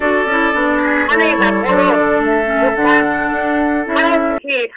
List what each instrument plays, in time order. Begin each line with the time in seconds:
0.00 bassoon D4, clarinet F#4, oboe A4, flute D5
0.25 bassoon C#4, clarinet E4
0.53 bassoon B3, clarinet D4
0.83 oboe G#4
1.08 bassoon A3, clarinet E4, oboe A4, flute C#5
1.37 bassoon G3
1.66 bassoon F#3, clarinet D4, flute D5
1.95 bassoon D3
2.20 bassoon A3, flute E5
2.45 clarinet C#4
2.75 bassoon D3, clarinet D4, flute F#5
3.31 bassoon D4
3.84 bassoon C#4, clarinet E4, flute E5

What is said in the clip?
همه گفت رو گفتن. هر آنچه که